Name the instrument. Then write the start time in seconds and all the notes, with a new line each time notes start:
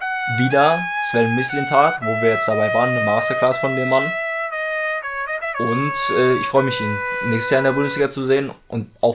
trumpet
0.00 F#5
0.50 G#5
1.49 F#5
2.01 E5
2.50 D#5
3.50 E5
4.51 D#5
5.02 C#5
5.26 D#5
5.41 E5
5.53 C#5
6.55 B4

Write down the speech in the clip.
wieder Sven Mislintat, wo wir jetzt dabei waren, eine Masterclass von dem Mann. Und äh, ich freue mich, ihn nächstes Jahr in der Bundesliga zu sehen. Und auch